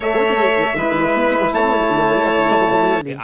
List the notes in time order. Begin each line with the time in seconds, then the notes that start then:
0.00 A3 A4 C#5 E5
0.75 G#3 E4 B4
1.51 A3 C#5 A5